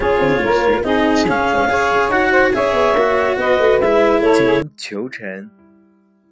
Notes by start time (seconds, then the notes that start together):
0.00 C#4 F4 G#4 C#5
0.18 C4
0.43 A#3 A#4
0.83 C4 D#4 G#4 D#5
1.25 C#4 F5
1.69 G#4 C#5
2.09 D#4 F#4 F#5
2.30 C5
2.53 C#4 G#4 C#5 E5
2.72 B3
2.93 A#3 F#4
3.36 B3 B4 D#5
3.58 A3
3.80 G#3 E4 E5
4.21 A3 A4 C#5
4.44 G#4